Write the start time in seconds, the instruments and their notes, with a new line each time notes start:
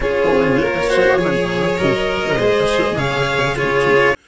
0.00 tuba C#4, cello F4, violin G#4 C#5
0.30 tuba C4
0.59 tuba A#3, violin A#4
0.89 cello F#4, violin C5
1.17 tuba F3, cello G#4, violin C#5
1.77 tuba F#3, cello A#4, violin D#5
2.35 tuba G#3, cello G#4, violin C5
2.96 tuba C#3, violin C#5 F5
3.55 cello F4, violin G#4 C#5